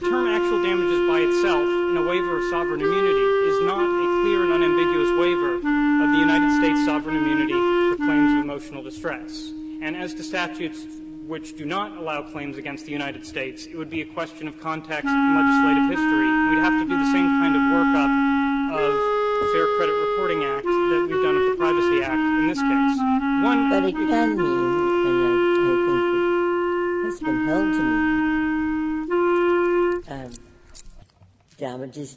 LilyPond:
\new Staff \with { instrumentName = "clarinet" } { \time 4/4 \tempo 4 = 64 f'2. g'4 | f'2 d'4. dis'8 | f'8 d'8 dis'2.~ | dis'1 |
cis'4 dis'4 cis'2 | gis'2 f'8 fis'8 f'8 dis'8 | cis'8 c'16 cis'8. dis'8 f'2~ | f'4 dis'2 f'4 | }